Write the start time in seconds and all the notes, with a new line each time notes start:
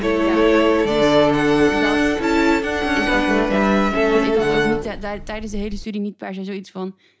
0.00 A3 E4 A4 C#5
0.85 D3 D4 D5
1.33 F#5
1.73 D4
2.19 C#4 E4 A5
2.62 D4 F#5
2.84 C#4
3.05 B3 B4
3.28 A3
3.48 G3 E5
3.91 A3 C#4 A4
4.38 D3 A3 F#5